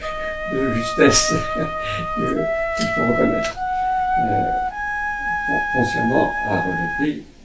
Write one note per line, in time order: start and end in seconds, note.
0.01 2.35 D#5
2.35 3.52 E5
3.53 4.70 F#5
4.70 7.05 G#5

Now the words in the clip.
de justesse qu'il faut reconnaître. Euh, à rejeter.